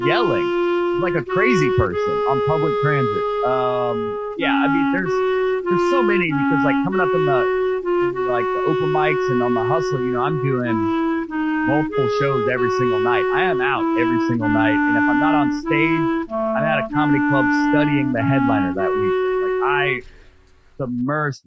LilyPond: \new Staff \with { instrumentName = "clarinet" } { \time 4/4 \tempo 4 = 96 f'2 fis'4 gis'4~ | gis'2. cis'4 | fis'4 f'4 cis'4 fis'4~ | fis'8 f'8 fis'2.~ |
fis'4 e'4 dis'4 gis'4 | fis'2 e'4 d'4~ | d'4 e'4 a4 d'4~ | d'4 cis'4 fis'2 | }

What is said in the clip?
yelling like a crazy person on public transit. Um, yeah, I mean, there's there's so many because like coming up in the in like the open mics and on the hustle, you know, I'm doing multiple shows every single night. I am out every single night. And if I'm not on stage, I'm at a comedy club studying the headliner that weekend. Like I submersed